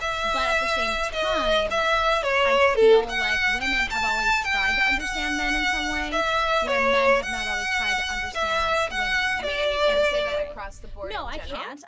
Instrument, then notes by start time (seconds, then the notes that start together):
violin
0.00 E5
1.12 D#5
1.70 E5
2.23 C#5
2.75 A4
3.09 F#5
3.60 G5
3.90 A5
4.44 G5
4.99 F#5
6.12 E5
6.67 C#5
7.22 F#5
8.34 E5
8.90 F#5
9.42 D5